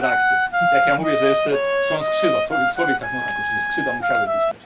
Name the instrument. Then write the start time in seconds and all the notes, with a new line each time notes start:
clarinet
0.00 F#5
0.50 F5
1.01 D#5
1.50 C#5
1.98 D#5
2.49 F5
2.74 F#5
3.01 G#5
4.01 F5
4.26 E5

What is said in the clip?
reakcję. Jak ja mówię, że jeszcze są skrzydła, Słowik tak, no tak, oczywiście skrzydła musiały być też,